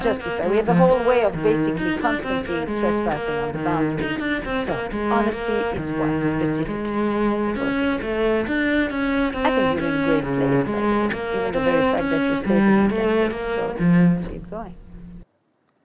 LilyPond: \new Staff \with { instrumentName = "cello" } { \time 4/4 \tempo 4 = 135 c'8 ais8 gis8 f8 ais4 dis4 | dis'8 d'8 c'8 ais8 gis4 ais4 | dis4 dis'8 d'8 c'8 ais8 gis4 | ais4 dis2 gis4~ |
gis4 cis'4 a4 d'4 | cis'4 c'4 cis'4 cis4 | gis4 ais4 c'4 cis'4 | g4 a4 ais4 f4 | }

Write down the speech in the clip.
justify. We have a whole way of basically constantly trespassing on the boundaries. So, honesty is what specifically for both of you? I think you're in a great place, by the way, even the very fact that you're stating it like this. So, keep going.